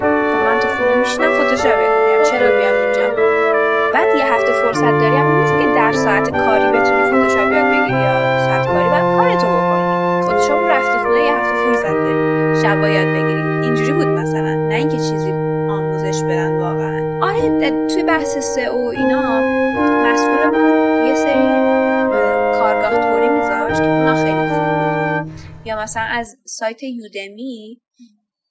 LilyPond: <<
  \new Staff \with { instrumentName = "trumpet" } { \time 4/4 \tempo 4 = 76 d''4. e''8 f''2 | e''8 d''8 e''4 d''2 | g''8 f''8 e''8 f''8 g''4 a''4~ | a''4 f''4 d''4 dis''4~ |
dis''2 g''2~ | g''1 | gis''2 g''2 | f''2 g''2 | }
  \new Staff \with { instrumentName = "horn" } { \time 4/4 a'4 b'8 cis''8 d''2~ | d''4 cis''4 a'2 | g'2 c''2~ | c''2 ais'2~ |
ais'4 g'4 ais'2~ | ais'1 | c''4 ais'2 c''4~ | c''4 ais'2. | }
  \new Staff \with { instrumentName = "trombone" } { \time 4/4 fis'4. g'8 a'4 b'4 | e'4 a'8 g'8 f'4. e'8 | d'4 c'8 d'8 e'4 f'4~ | f'2. g'4~ |
g'2 dis'2~ | dis'1~ | dis'4 f'4 dis'2~ | dis'4 d'4 dis'4 d'4 | }
  \new Staff \with { instrumentName = "tuba" } { \time 4/4 d'8 cis'8 b4 a4 gis4 | a2 d4 d'8 c'8 | b4 c'4 c4 f4~ | f4 gis4 ais4 dis4~ |
dis1~ | dis2 dis'4 cis'4 | c'4 d'4 dis'4 c'4 | gis4 ais4 dis2 | }
>>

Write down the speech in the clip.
خب من تو خونه میشینم فتوشاپ یاد می‌گیرم. چرا بیام اینجا؟ بعد یه هفته فرصت داری هم نیست که در ساعت کاری بتونی فتوشاپ یاد بگیری یا ساعت کاری باید کارتو بکنی. فتوشاپ رفتی خونه یه هفته فرصت داری شبا یاد بگیری. اینجوری بود مثلا. نه اینکه چیزی آموزش بدن واقعا. آره توی بحث سئو و اینا مسئولمون یه سری اه، کارگاه توری میذاشت که اونا خیلی خوب بود. یا مثلا از سایت یودمی